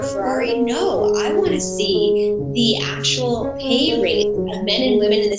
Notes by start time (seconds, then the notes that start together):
0.00 C#4
0.25 C4
0.47 A#3
0.97 G#3
1.45 F#3
1.93 G#3
2.38 C#3
3.41 C#4
3.62 C4
3.87 A#3
4.09 G#3
4.35 F#3
4.84 G#3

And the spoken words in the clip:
a Ferrari? No, I want to see the actual pay rate of men and women in the